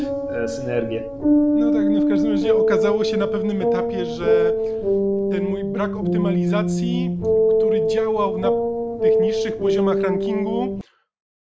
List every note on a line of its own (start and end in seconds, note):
0.00 1.20 C#4
1.22 2.42 D4
2.42 3.60 A3
3.60 4.20 A#3
4.23 4.82 A3
4.82 6.01 G3
6.01 7.21 F3
7.21 8.41 A3
8.41 8.98 A#3
8.98 9.58 A3
9.59 10.79 G3